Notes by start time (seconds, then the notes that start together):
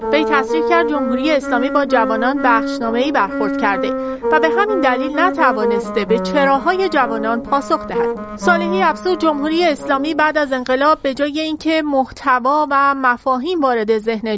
0.00 A3
0.46 A#3
0.92 C4
1.41 C#4
1.88 C4
2.33 C#4
2.80 C#3
3.27 C#4
3.71 C4
4.22 A#3
4.66 C4
5.12 C#4
5.36 C4
5.59 A#3
5.82 G#3
6.07 F#3
6.54 G#3
6.99 C#3
7.44 G#3
7.92 A#3
8.15 G#3
8.40 G3
8.87 G#3
9.77 C#3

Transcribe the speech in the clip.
وی تصریح کرد جمهوری اسلامی با جوانان بخشنامه‌ای برخورد کرده و به همین دلیل نتوانسته به چراهای جوانان پاسخ دهد. صالحی افزود جمهوری اسلامی بعد از انقلاب به جای اینکه محتوا و مفاهیم وارد ذهن